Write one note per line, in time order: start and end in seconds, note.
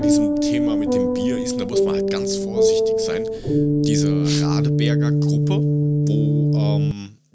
0.00 0.86 D4
0.86 1.71 B3
1.71 2.54 G3
2.54 3.41 A3
3.46 6.91 D3